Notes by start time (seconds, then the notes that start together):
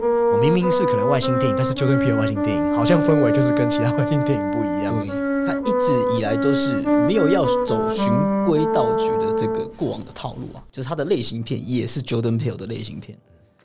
0.00 A#3
0.61 B3
1.21 C4
1.75 C#4
2.33 D4
5.06 C#4
5.62 B3
6.24 C#4
6.83 D4
7.11 C#4
7.41 B3
7.66 A3
7.96 G3
8.53 A3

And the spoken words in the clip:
哦，明明是可能外星电影，但是 Jordan Peele 外星电影好像氛围就是跟其他外星电影不一样。对他一直以来都是没有要走循规蹈矩的这个过往的套路啊，就是他的类型片也是 Jordan Peele 的类型片。